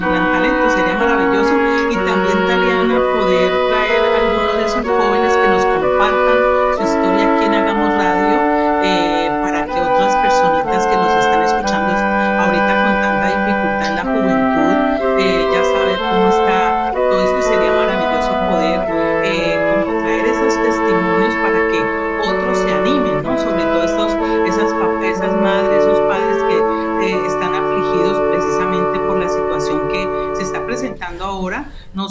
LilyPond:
<<
  \new Staff \with { instrumentName = "flute" } { \time 4/4 \tempo 4 = 62 b'4 cis''2 dis''4 | e''4 fis''4 d''4 e''4 | fis''2 g''4 fis''4 | g''2~ g''8 e''4.~ |
e''8 fis''4 dis''4 e''4. | d''8 cis''2~ cis''8 d''4 | e''4 cis''4 d''4 cis''4 | d''1 | }
  \new Staff \with { instrumentName = "oboe" } { \time 4/4 fis'4. gis'8 ais'4 b'4~ | b'4 cis''4 b'4 a'4~ | a'2 b'4 c''4 | b'2~ b'8 g'4 c''8~ |
c''4. b'2 a'8 | gis'8 a'2.~ a'8 | b'4 a'2.~ | a'1 | }
  \new Staff \with { instrumentName = "clarinet" } { \time 4/4 dis'4 cis'4 fis'2 | gis'4 fis'2 e'4 | d'1~ | d'2~ d'8 c'4 g'8~ |
g'8 a'4 fis'4 b4 e'8~ | e'2. fis'4 | e'2 fis'4 g'8 e'8 | fis'1 | }
  \new Staff \with { instrumentName = "bassoon" } { \time 4/4 b4 ais4 fis4 b4 | ais8 gis8 ais4 b4 cis'4 | d'2 b4 a4 | g2~ g8 c'8 d'8 c'8 |
b8 a4 b8 a8 gis8 fis8 e8~ | e8 a2 gis8 fis4 | gis4 a4 fis8 d8 a4 | d1 | }
>>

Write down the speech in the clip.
un gran talento, sería maravilloso. Y también Taliana poder traer a alguno de esos jóvenes que nos compartan su historia aquí en Hagamos Radio eh, para que otras personitas que los están escuchando ahorita con tanta dificultad en la juventud eh, ya saben cómo está todo esto y sería maravilloso poder eh, como traer esos testimonios para que otros se animen, ¿no? Sobre todo estos, esas, esas madres, esos padres que eh, están afligidos precisamente por la situación que se está presentando ahora, no